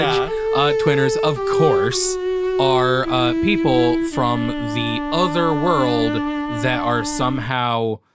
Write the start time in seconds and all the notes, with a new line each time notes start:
0.00 G4
0.27 A4
1.35 G4
1.90 F#4
3.04 E4
4.11 D4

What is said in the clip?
yeah. Uh, Twinners, of course, are uh, people from the other world that are somehow